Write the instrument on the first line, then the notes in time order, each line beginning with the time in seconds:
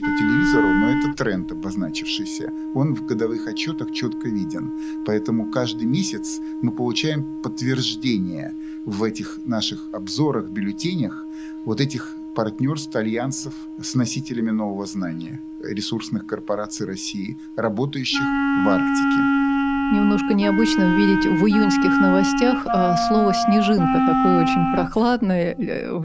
clarinet
0.00 D4
1.15 D#4
18.12 C#4
20.39 D#4
21.49 C#4
22.65 A#3
23.76 C4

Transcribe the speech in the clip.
по телевизору, но это тренд обозначившийся. Он в годовых отчетах четко виден. Поэтому каждый месяц мы получаем подтверждение в этих наших обзорах, бюллетенях вот этих партнерств, альянсов с носителями нового знания ресурсных корпораций России, работающих в Арктике немножко необычно видеть в июньских новостях а, слово «снежинка», такое очень прохладное. Э, в